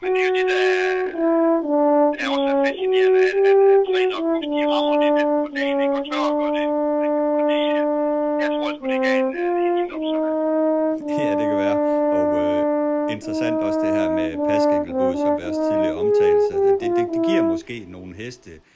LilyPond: \new Staff \with { instrumentName = "horn" } { \time 4/4 \tempo 4 = 109 fis'2 e'4 d'4 | cis'4 fis'4 g'4 fis'8 e'8 | d'2 cis'4 d'4~ | d'1 |
c'4 f'4 dis'2 | d'1 | dis'2 d'4 c'8 d'8 | dis'4 gis'4 g'8 f'8 e'4 | }